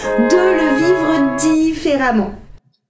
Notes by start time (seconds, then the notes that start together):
0.00 G#3 D#4 G#4 C5
0.78 C#3 E4 C#5